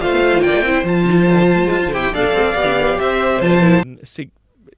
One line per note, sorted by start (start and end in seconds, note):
0.00 0.42 A3
0.00 0.64 F4
0.00 0.43 C5
0.00 0.41 F5
0.41 0.61 A#3
0.41 0.64 D5
0.41 0.84 G5
0.61 0.82 C4
0.61 0.84 E4
0.61 2.12 C5
0.83 1.69 F3
0.83 1.91 F4
0.83 1.93 A5
1.70 1.92 F4
1.93 2.13 E4
1.93 2.13 G4
1.93 2.14 G5
2.12 2.32 D4
2.12 2.55 A4
2.12 2.98 D5
2.12 2.99 F5
2.32 2.54 C4
2.55 2.97 B3
2.55 3.41 G4
2.99 3.41 C4
2.99 3.83 C5
2.99 3.41 E5
3.41 3.83 F3
3.41 3.61 F4
3.41 3.83 A5
3.61 3.83 E4